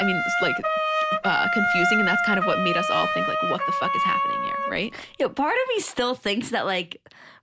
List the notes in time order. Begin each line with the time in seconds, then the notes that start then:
0.00 F5
0.63 D#5
1.23 F5
2.40 D#5
3.58 C#5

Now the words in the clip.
I mean, it's like uh, confusing, and that's kind of what made us all think like, what the fuck is happening here, right? Know, part of me still thinks that like